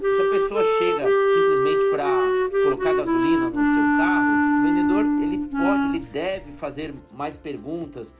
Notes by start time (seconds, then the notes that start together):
0.00 G4
0.52 A4
1.02 G4
2.00 F#4
2.50 G4
2.76 F#4
3.02 E4
3.52 D4
5.49 C#4